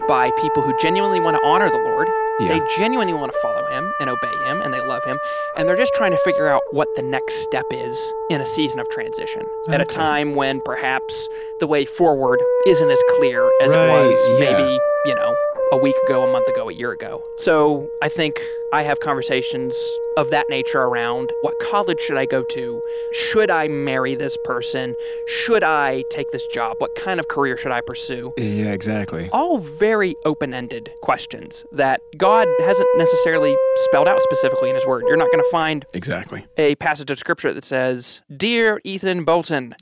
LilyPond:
\new Staff \with { instrumentName = "horn" } { \time 4/4 \tempo 4 = 54 a'2. d''4~ | d''4 cis''4 a'2~ | a'2. b'4 | c''4 d''4 c''4 ais'4~ |
ais'1~ | ais'1~ | ais'1~ | ais'4 b'4 c''4. b'8 | }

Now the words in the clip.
by people who genuinely want to honor the Lord. Yeah. They genuinely want to follow him and obey him and they love him. And they're just trying to figure out what the next step is in a season of transition at a time when perhaps the way forward isn't as clear as Right, it was yeah. maybe, you know, a week ago, a month ago, a year ago. So I think I have conversations of that nature around what college should I go to? Should I marry this person? Should I take this job? What kind of career should I pursue? Yeah, exactly. All very open ended questions that God hasn't necessarily spelled out specifically in His Word. You're not going to find Exactly. a passage of Scripture that says, Dear Ethan Bolton.